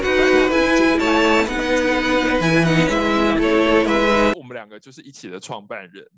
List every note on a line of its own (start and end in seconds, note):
0.00 0.50 D#4
0.00 0.48 F#4
0.00 0.98 B4
0.00 0.50 F#5
0.50 0.98 E4
0.50 1.46 E4
0.50 0.98 G#5
0.98 1.47 A3
0.98 1.44 C#5
0.98 1.47 A5
1.44 2.40 B3
1.44 2.42 D#4
1.44 3.36 B4
1.44 2.41 F#5
2.40 2.88 E3
2.40 2.65 E4
2.40 2.65 G#5
2.65 2.89 D#4
2.65 2.89 F#5
2.89 3.37 G#3
2.89 4.09 E4
2.89 3.37 E5
3.37 3.85 A3
3.37 3.86 A4
3.37 3.87 C#5
3.85 4.33 G#3
3.85 4.34 B4
3.85 4.34 E5
4.10 4.34 D#4